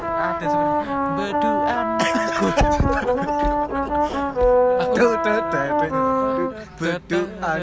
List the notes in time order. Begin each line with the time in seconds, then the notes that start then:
0.00 E4
0.43 D4
0.84 C#4
1.31 D4
1.73 E4
2.60 D4
2.81 C#4
3.04 B3
3.15 C#4
3.25 D4
3.70 C#4
3.88 D4
4.12 C#4
4.33 B3
5.02 E4
5.67 D4
5.88 C4